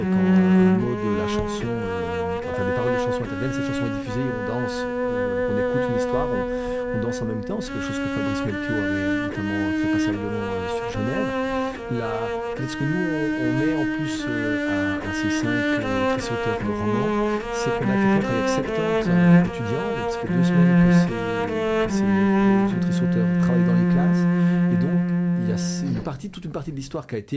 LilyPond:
\new Staff \with { instrumentName = "cello" } { \time 4/4 \tempo 4 = 74 fis4 gis4 ais4 b4 | cis'4 b2.~ | b4. cis'4 d'4 dis'8~ | dis'8 ais4 c'4 ais4 dis'8~ |
dis'4. d'4 dis'8 d'8 c'8 | ais8 gis4 ais8 g8 c'8 a8 f8 | ais4 f4 ais8 a8 g4 | f1 | }